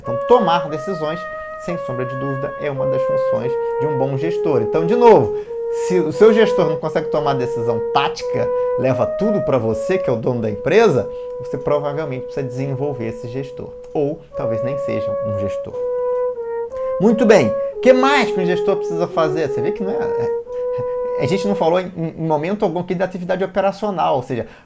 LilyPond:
\new Staff \with { instrumentName = "horn" } { \time 4/4 \tempo 4 = 88 cis''4 dis''4. cis''4. | c''4 ais'4 gis'2 | ais'4 b'4 ais'2 | b'4 dis''4 cis''4 b'4~ |
b'1~ | b'4 cis''2 b'4 | ais'8 c''8 cis''4 gis'2 | fis'8 gis'8 ais'4 b'2 | }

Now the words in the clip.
Então, tomar decisões, sem sombra de dúvida, é uma das funções de um bom gestor. Então, de novo, se o seu gestor não consegue tomar decisão tática, leva tudo para você, que é o dono da empresa, você provavelmente precisa desenvolver esse gestor. Ou talvez nem seja um gestor. Muito bem. O que mais que um gestor precisa fazer? Você vê que não é. A gente não falou em, em momento algum aqui da atividade operacional, ou seja,